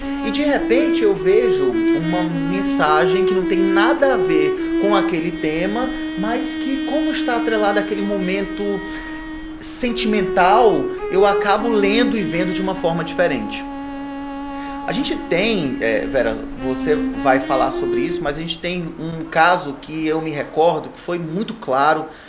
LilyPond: \new Staff \with { instrumentName = "viola" } { \time 4/4 \tempo 4 = 105 cis'4 e'4 fis'4 e'8 dis'8 | cis'4 fis'4 e'4 fis'4 | e'4 dis'2.~ | dis'1~ |
dis'4~ dis'16 fis'2 gis'8.~ | gis'16 cis'4 dis'4 cis'4.~ cis'16~ | cis'1~ | cis'4 c'4 cis'8 dis'8 f'4 | }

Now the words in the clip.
E de repente eu vejo uma mensagem que não tem nada a ver com aquele tema, mas que, como está atrelada àquele momento sentimental, eu acabo lendo e vendo de uma forma diferente. A gente tem, é, Vera, você vai falar sobre isso, mas a gente tem um caso que eu me recordo que foi muito claro,